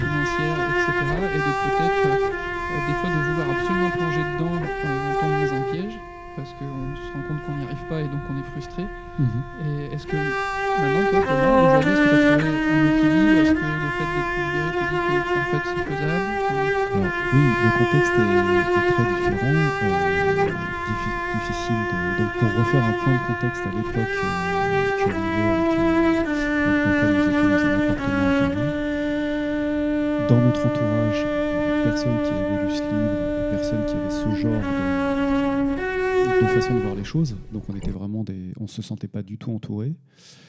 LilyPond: \new Staff \with { instrumentName = "cello" } { \time 4/4 \tempo 4 = 52 f'4 g'4 f'2 | g'4 f'2.~ | f'8. g'4 c'8 d'8 dis'4 f'16~ | f'4.~ f'16 g'4 f'4~ f'16~ |
f'8. g'4 f'2~ f'16~ | f'8. g'4 e'4 d'4~ d'16~ | d'16 cis'8 d'2.~ d'16~ | d'2 cis'4 fis'4 | }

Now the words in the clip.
financières, etc. Et de peut-être, euh, des fois, de vouloir absolument plonger dedans, on tombe dans un piège parce qu'on se rend compte qu'on n'y arrive pas et donc on est frustré. Mhm. Et est-ce que maintenant, toi, Thomas, aujourd'hui, est-ce que tu as trouvé un équilibre? Est-ce que le fait d'être plus libéré te dit que en fait c'est faisable? Enfin, Alors oui, le contexte est, est très différent, euh, diffi- difficile de. Donc pour refaire un point de contexte, à l'époque, euh, je vivais avec euh, avec ma femme, nous étions dans un appartement à Paris. Dans notre entourage, il n'y avait personne qui avait lu ce livre et personne qui avait ce genre de de façon de voir les choses. Donc on était vraiment des, on se sentait pas du tout entouré.